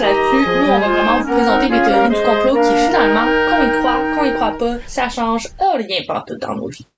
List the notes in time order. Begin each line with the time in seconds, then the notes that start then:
0.00 D#3 G4 D#5 A#5
0.41 F3 G#4 G#5
0.64 G3 G4
0.81 G#3 F4 C5
1.05 D#4
1.23 A#3 C#4 A#4 F#5
1.46 C4 D#4
1.68 C#4 F4 G#4 F5
1.88 G4 A#4
2.07 G#3 G#4 C5 D#5
2.51 A#3 D4 A#4 F5
2.90 D#3 D#4 G5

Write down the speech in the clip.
là-dessus. Nous, on va vraiment vous présenter des théories du complot qui finalement, qu'on y croit, qu'on y croit pas, ça change rien partout dans nos vies.